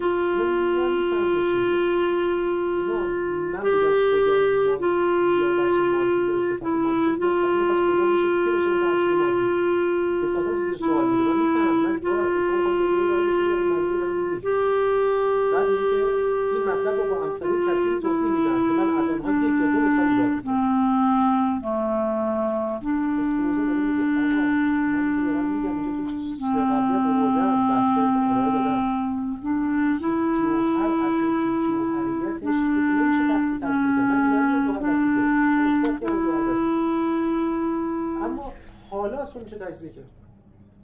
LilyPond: \new Staff \with { instrumentName = "clarinet" } { \time 4/4 \tempo 4 = 50 f'2. g'4 | f'4. e'8 f'2~ | f'4 e'4 f'2 | g'2~ g'8 f'8 e'4 |
d'4 c'4 a4 d'4~ | d'2 c'2~ | c'8 d'8 e'2 d'4 | cis'4 d'4 e'2 | }